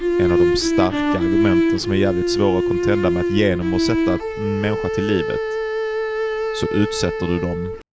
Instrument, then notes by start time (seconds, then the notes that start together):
viola
0.00 F4
0.61 E4
0.91 D4
1.19 E4
1.84 F4
3.61 E4
4.19 A4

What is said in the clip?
en av de starka argumenten som är jävligt svåra att contenda med att genom att sätta en människa till livet så utsätter du dem